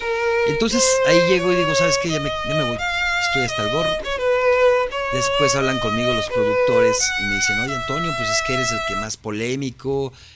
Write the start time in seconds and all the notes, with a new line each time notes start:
0.00 A#4
0.71 C5
1.37 C#5
2.09 D#5
2.78 F5
3.48 D#5
4.04 C#5
4.18 B4
4.91 C#5
5.59 D#5
6.30 B4
7.00 F#5
7.67 E5